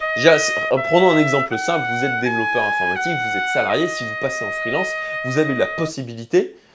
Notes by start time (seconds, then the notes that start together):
0.00 D#5
0.75 E5
1.50 F#5
2.24 G#5
2.96 F#5
3.69 D#5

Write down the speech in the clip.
déjà, prenons un exemple simple, vous êtes développeur informatique, vous êtes salarié, si vous passez en freelance, vous avez la possibilité,